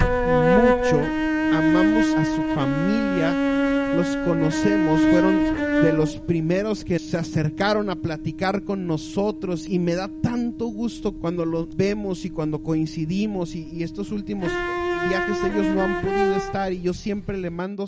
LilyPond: \new Staff \with { instrumentName = "cello" } { \time 4/4 \tempo 4 = 116 b2 dis'2~ | dis'4 cis'2.~ | cis'8. dis'2 d'4 dis'16~ | dis'1~ |
dis'1~ | dis'1~ | dis'1 | f'2 dis'8 f'8 g'4 | }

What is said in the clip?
mucho, amamos a su familia, los conocemos, fueron de los primeros que se acercaron a platicar con nosotros y me da tanto gusto cuando los vemos y cuando coincidimos y, y, estos últimos eh, viajes ellos no han podido estar y yo siempre le mando